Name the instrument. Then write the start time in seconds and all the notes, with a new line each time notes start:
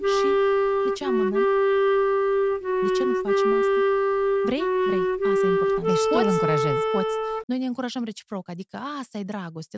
clarinet
0.00 G4
1.00 F#4
1.31 G4
2.60 F#4
3.24 G4
4.56 F#4
5.18 G4
5.81 A4